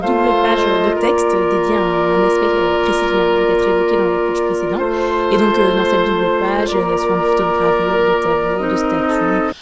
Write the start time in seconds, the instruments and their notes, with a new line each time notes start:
0.00 bassoon A3, clarinet F4, oboe C5, flute F5
0.54 flute D#5
0.95 bassoon A#3, oboe A#4, flute D5
4.78 bassoon A3, oboe C5, flute C5
6.66 bassoon A#3, oboe A#4, flute D5
8.56 bassoon C4, clarinet D#4, flute D#5
9.08 oboe A4